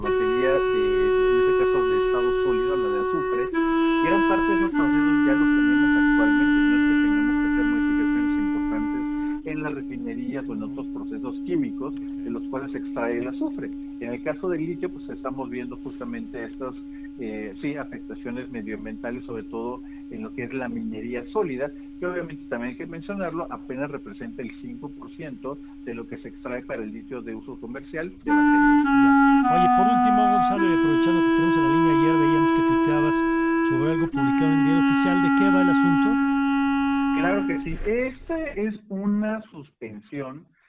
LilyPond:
\new Staff \with { instrumentName = "clarinet" } { \time 4/4 \tempo 4 = 51 fis'2. e'4 | d'1 | cis'1~ | cis'1~ |
cis'1~ | cis'1 | d'8 cis'8 b4 e'2~ | e'4 cis'2. | }